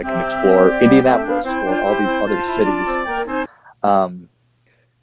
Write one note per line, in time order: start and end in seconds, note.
0.00 0.41 C3
0.00 0.81 C4
0.00 1.43 G4
0.00 0.62 E5
0.41 0.81 C4
0.62 1.03 D5
0.83 1.03 G3
0.83 1.02 B3
1.02 1.26 A3
1.02 1.22 C4
1.02 1.25 E5
1.22 1.42 B3
1.22 1.42 D4
1.22 1.44 F5
1.42 1.63 C4
1.42 1.64 E4
1.42 2.64 C5
1.42 2.25 G5
1.65 1.84 D4
1.65 1.85 F4
1.84 2.02 E4
1.84 2.03 G4
2.02 2.23 C4
2.02 2.23 E4
2.24 2.44 F4
2.24 3.06 F4
2.24 3.04 A5
2.46 2.63 E4
2.63 2.83 D4
2.63 3.25 D5
2.86 3.06 C4
3.04 3.26 A#3
3.04 3.25 A#4
3.04 3.24 G5
3.25 3.46 C4
3.25 3.45 D#4
3.25 3.46 C5
3.25 3.46 G#5